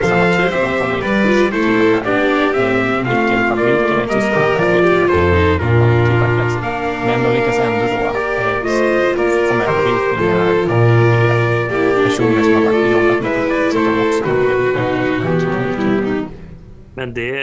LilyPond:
<<
  \new Staff \with { instrumentName = "trumpet" } { \time 4/4 \tempo 4 = 118 f''4 e''4 d''4 c''4 | d''4 e''4 f''4 d''4 | dis''4 d''4 c''4 ais'4~ | ais'4 f''2. |
d''4 dis''4 d''4 c''4~ | c''4 d''2. | cis''4 d''4 e''8 d''8 c''4 | b'2 g'2 | }
  \new Staff \with { instrumentName = "violin" } { \time 4/4 c''2 b'4 a'4 | g'2 f'2 | ais'4. g'8 a'4 f'4~ | f'4 ais'2.~ |
ais'4 c''4 ais'2 | a'4 ais'2 g'4 | a'2 b'4 a'4 | fis'2. e'8 dis'8 | }
  \new Staff \with { instrumentName = "viola" } { \time 4/4 a'4 g'4. f'8 e'4 | d'4 c'2 ais4~ | ais8 g'8 f'4. dis'8 d'4~ | d'1 |
g'4 f'2 g'4 | f'2. e'8 d'8 | e'4 f'4 e'2 | fis'4 dis'4 b2 | }
  \new Staff \with { instrumentName = "double bass" } { \time 4/4 f4 c'4 g4 a4 | b4 c'4 a4 ais8 a8 | g8 dis8 f4 f,4 ais,4~ | ais,4 ais2.~ |
ais4 a4 ais4 dis4 | f4 ais,2 ais4 | a2 gis4 a4 | dis4 b,4 e8 fis8 g4 | }
>>